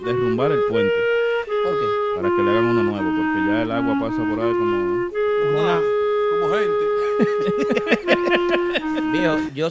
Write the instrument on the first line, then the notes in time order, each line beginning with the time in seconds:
clarinet
0.00 F#4
0.36 G#4
0.71 A#4
1.47 G#4
2.20 F4
2.94 D#4
3.68 C#4
4.04 D#4
4.38 F4
5.11 G#4
8.03 F4
8.78 D#4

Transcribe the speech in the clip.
derrumbar el puente ¿Por qué? para que le hagan uno nuevo, porque ya el agua pasa por ahí como... Como una- Como gente. Viejo, yo